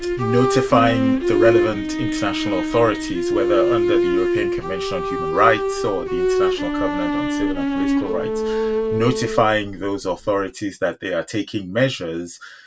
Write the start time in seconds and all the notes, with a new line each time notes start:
0.00 F4
0.18 G4
0.71 C4
1.21 F4
1.70 D#4
3.14 F4
4.61 G4
6.06 F#4
6.57 D4
7.55 C#4
8.04 A3